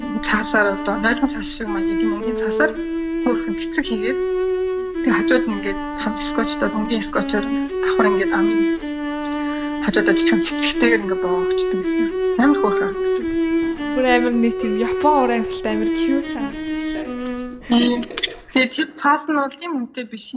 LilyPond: \new Staff \with { instrumentName = "viola" } { \time 4/4 \tempo 4 = 109 d'2. e'4 | a4 e'2 fis'4~ | fis'4 e'4 d'2~ | d'4 cis'4 fis'4 e'4 |
d'2 e'4 d'8 e'8 | fis'4. e'8 fis'8 g'4 fis'8 | e'4 d'8 e'8 fis'2~ | fis'8 e'4 dis'16 cis'16 dis'4 b4 | }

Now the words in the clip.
цаасаар одоо нойлон цаас шиг маягийн тийм өнгийн цаасаар хөөрхөн цэцэг хийгээд тэг хажууд нь ингээд хамт скотчдод өнгийн скотчоор давхар ингээд амын хажуудаа жижигэн цэцэгтэйгээр ингээд боогчдөг гэсэн. Амар хөөрхөн харагддаг. Бүр амар нэг тийм Япон уур амьсгалтай амар cute санагдчихлаа. Тэгээд тэр цаас нь бол тийм үнэтэй биш.